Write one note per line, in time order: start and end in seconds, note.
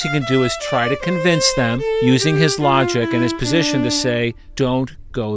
0.00 0.20 F5
0.20 0.60 E5
0.60 1.00 D5
1.00 1.78 C5
1.78 2.18 A4
2.19 2.59 G4
2.60 3.00 F4
3.00 3.41 E4
3.43 4.24 D4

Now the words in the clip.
he can do is try to convince them using his logic and his position to say, don't go